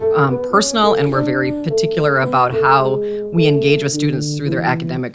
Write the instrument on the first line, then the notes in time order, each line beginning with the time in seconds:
tuba
0.00 A3
0.28 B3
0.53 C#4
0.82 A3
1.13 D4
1.68 A3
2.20 B3
2.51 A3
2.79 G#3
3.35 A3
3.91 D3
4.44 E3